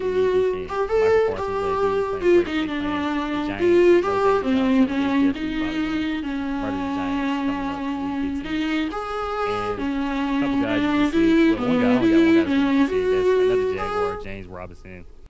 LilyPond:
\new Staff \with { instrumentName = "viola" } { \time 4/4 \tempo 4 = 135 fis'4. g'8 a'4 g'4~ | g'4 f'8 dis'8 d'2 | f'4 g'4 c'4 cis'4 | dis'2 cis'2~ |
cis'2. dis'4 | gis'2 cis'2 | d'4 e'4 b4 e'4 | cis'4 fis'2 gis'4 | }